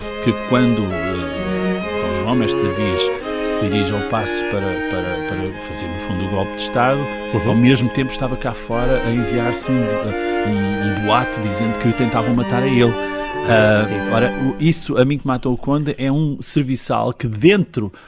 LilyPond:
<<
  \new Staff \with { instrumentName = "violin" } { \time 4/4 \tempo 4 = 131 dis''2 e''8 dis''4.~ | dis''4 cis''2 dis''4 | f''8 fis''8 gis''4 g''2 | gis''1~ |
gis''2. g''4 | f''4 dis''4 f''4 g''4~ | g''4 f''2 ais''4 | a''2 g''2 | }
  \new Staff \with { instrumentName = "violin" } { \time 4/4 c''2 cis''2 | c''4 gis'4 ais'4 gis'4~ | gis'4 ais'2. | c''1~ |
c''2. ais'4 | gis'8 ais'8 c''4 ais'2 | c''2 ais'8 c''8 d''4~ | d''4. c''8 b'2 | }
  \new Staff \with { instrumentName = "viola" } { \time 4/4 gis'2. ais'4 | gis'8 fis'8 f'4 fis'4 dis'4 | cis'8 dis'8 f'4 dis'2~ | dis'1~ |
dis'2. cis'8 dis'8 | f'4 gis'4 f'4 dis'4~ | dis'2 d'4 g'4~ | g'4 fis'4 d'2 | }
  \new Staff \with { instrumentName = "cello" } { \time 4/4 gis2 cis'4 fis4 | gis4 cis4 ais4 c'4 | cis'4 d'4 dis'4 dis4 | gis1~ |
gis2. ais8 c'8 | cis'4 c'4 d'4 dis'8 d'8 | c'8 ais8 gis4 ais8 a8 g4 | d'4 d4 g2 | }
>>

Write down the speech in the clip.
que quando uh, Dom João Mestre Davis se dirige ao passo para, para, para fazer, no fundo, o golpe de Estado, uhum. ao mesmo tempo estava cá fora a enviar-se um, um, um boato dizendo que o tentavam matar a ele. Uh, ora, isso, a mim que matou o Conde, é um serviçal que dentro